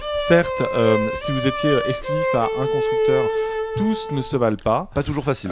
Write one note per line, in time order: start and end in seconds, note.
0.00 0.40 D5
0.42 1.21 C5
1.21 2.01 D5
2.03 2.40 C5
2.40 4.40 A4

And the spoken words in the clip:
Certes, euh, si vous étiez exclusif à un constructeur, tous ne se valent pas. Pas toujours facile.